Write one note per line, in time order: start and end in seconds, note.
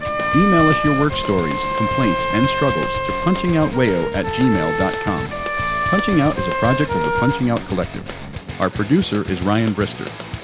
0.00 1.05 D5
1.09 3.71 C5
3.71 4.22 A#4
4.22 5.28 A4
5.30 6.35 D5
6.35 6.88 C5
6.88 7.40 A#4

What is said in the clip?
Email us your work stories, complaints, and struggles to punchingoutwayo at gmail.com. Punching Out is a project of the Punching Out Collective. Our producer is Ryan Brister.